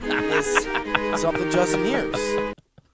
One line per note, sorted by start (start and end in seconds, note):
0.00 0.23 G#3
0.00 0.20 B3
0.00 0.41 D#4
0.00 0.63 G#4
0.21 0.43 A#3
0.21 0.42 C#4
0.41 0.64 B3
0.41 2.53 D#4
0.41 0.62 G#4
0.63 0.84 A#3
0.63 0.84 G4
0.63 0.85 A#4
0.84 1.25 G#3
0.84 1.27 G#4
0.84 1.28 B4
1.25 2.10 D#3
1.25 2.13 G4
1.25 2.10 A#4
2.10 2.53 G#3
2.10 2.53 G#4
2.10 2.53 B4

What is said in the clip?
is something Justin hears.